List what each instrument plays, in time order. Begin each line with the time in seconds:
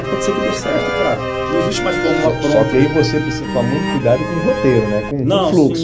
0.00 cello C4, viola G4, violin C5 D#5
0.59 cello B3, viola G#4, violin D5 F5
1.13 cello C4, viola G4, violin C5 D#5
1.73 cello D4, viola F4, violin A#4 F5
2.27 cello D#4, viola D#4, violin G5
3.43 cello G3, violin A#5
4.00 cello G#3, violin C5 G#5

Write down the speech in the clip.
Pode ser que dê certo, cara. Não existe mais fórmula Só, pronta. só que aí você precisa tomar muito cuidado com o roteiro, né? Com, Não, o fluxo.